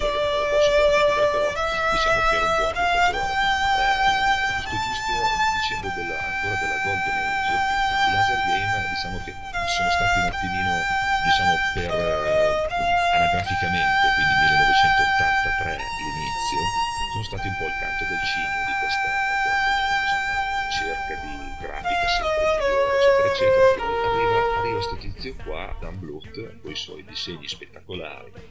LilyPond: \new Staff \with { instrumentName = "violin" } { \time 4/4 \tempo 4 = 77 d''2 e''4. f''8 | g''2 a''4. g''8~ | g''1~ | g''16 f''4 g''2 dis''8.~ |
dis''16 f''4 g''2~ g''8.~ | g''16 ais''2 g''4.~ g''16~ | g''1 | f''8 dis''8 cis''4 c''8 ais'4. | }